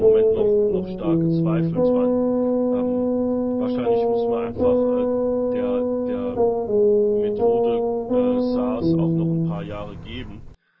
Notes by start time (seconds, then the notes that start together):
0.00 A3
0.36 G#3
0.70 F#3
1.03 E3
1.75 B3
3.83 A#3
4.58 B3
6.36 A#3
6.67 G#3
7.38 A#3
8.09 B3
8.80 E3